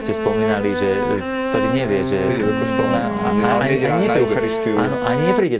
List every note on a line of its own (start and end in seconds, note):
0.00 0.58 A3
0.58 1.18 B3
1.18 1.79 C4
1.79 2.39 C3
2.42 3.01 C4
3.01 3.62 G#3
3.63 4.85 A3
4.85 5.43 B3